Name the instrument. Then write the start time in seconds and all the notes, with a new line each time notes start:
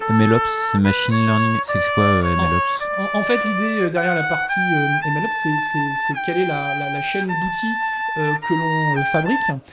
trumpet
0.00 A4
0.83 B4
1.10 C#5
1.67 D5
2.22 C#5
2.79 D5
3.95 F#5
4.49 G5
5.02 A5
6.14 G5
7.27 A5
8.41 A#5
8.96 G5
9.25 A5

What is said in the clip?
MLOps, c'est machine learning. C'est quoi euh, MLOps en, en, fait, l'idée euh, derrière la partie euh, MLOps, c'est quelle est la, chaîne d'outils euh, que l'on euh, fabrique